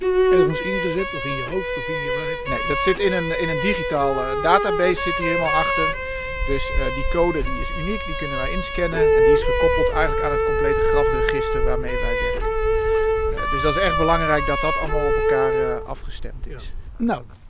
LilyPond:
\new Staff \with { instrumentName = "viola" } { \time 4/4 \tempo 4 = 121 fis'4 b'4 cis''4 b'4~ | b'4 cis''4 b'2 | gis'2 cis''8 c''8 cis''4 | c''2. cis''4~ |
cis''2 a'4 b'4 | a'1 | b'4 a'2 d''4~ | d''4 cis''4 a'2 | }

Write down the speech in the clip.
ergens ingezet of in je hoofd of in je... Waar heb je Nee, dat zit in een, in een digitaal database zit hier helemaal achter. Dus die code die is uniek, die kunnen wij inscannen. En die is gekoppeld eigenlijk aan het complete grafregister waarmee wij werken. Dus dat is echt belangrijk dat dat allemaal op elkaar afgestemd is. Nou,